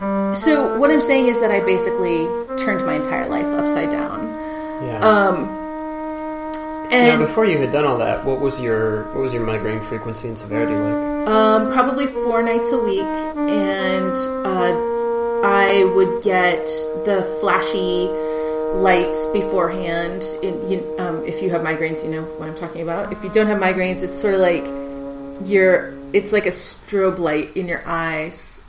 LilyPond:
\new Staff \with { instrumentName = "bassoon" } { \time 4/4 \tempo 4 = 73 g8 a8 ais2 c'4 | d'4 dis'2.~ | dis'1~ | dis'8. d'4 c'4 ais4 dis'16~ |
dis'16 d'8 c'4 ais2 dis16~ | dis1~ | dis1 | gis4 cis2. | }